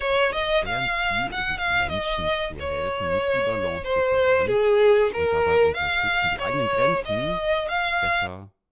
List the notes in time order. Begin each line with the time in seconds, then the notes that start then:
0.00 C#5
0.32 D#5
0.65 F5
1.31 F#5
1.58 F5
1.89 D#5
2.59 C#5
3.84 C5
4.47 G#4
5.13 A#4
5.73 F5
6.39 C#5
7.05 D#5
7.68 F5